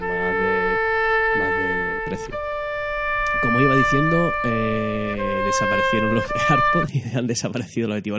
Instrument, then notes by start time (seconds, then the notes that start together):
oboe
0.00 A4
2.31 D5
5.17 C5
6.28 D5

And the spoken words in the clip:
más de, más de precio como iba diciendo, eh, desaparecieron los AirPods y han desaparecido los objetivos.